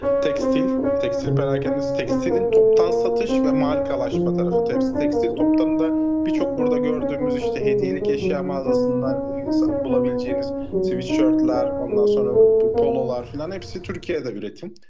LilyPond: \new Staff \with { instrumentName = "tuba" } { \time 4/4 \tempo 4 = 146 cis'4 c'4 cis'4 cis4 | cis'4 c'8 ais8 a4 ais4 | c'4 cis'4 f4 ais8 c'8 | d'8 ais8 dis'2~ dis'8 cis'8 |
b4 cis'8 b8 ais8 gis8 fis8 gis8 | fis4 b4 cis'4 dis'8 cis'8 | b4 cis'4 fis4 dis'4 | cis'4 gis4 a4 ais4 | }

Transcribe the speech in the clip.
tekstil, tekstil perakendesi, tekstilin toptan satış ve markalaşma tarafı. Tekstil toptanında birçok burada gördüğümüz işte hediyelik eşya mağazasında e, bulabileceğiniz sweatshirtler, ondan sonra pololar falan hepsi Türkiye'de üretim.